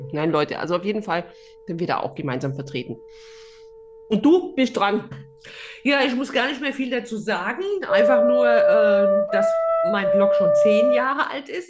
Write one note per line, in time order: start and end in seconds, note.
0.00 7.86 A4
7.88 9.28 D5
9.28 10.00 E5
10.01 11.05 D5